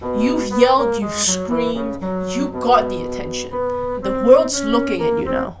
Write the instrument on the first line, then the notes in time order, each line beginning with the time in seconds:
bassoon
0.01 B2
0.50 B3
0.77 A#3
1.00 G#3
1.26 F#3
1.48 E3
1.73 C#3
2.00 F#3
2.50 B2
3.50 B3
4.01 C4
4.51 C#4
4.98 A#3
5.25 C4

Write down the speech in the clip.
You've yelled, you've screamed, you got the attention. The world's looking at you now.